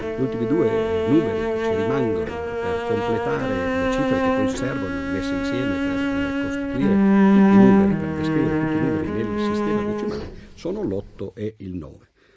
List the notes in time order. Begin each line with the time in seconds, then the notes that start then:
0.00 A3
2.28 A#3
3.40 C4
4.56 C#4
6.80 G3
7.90 D#3
9.06 G#3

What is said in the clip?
Gli ultimi due eh, numeri che ci rimangono per completare le cifre che poi servono messe insieme per eh, costituire tutti i numeri, per descrivere tutti i numeri nel sistema decimale, sono l'8 e il 9.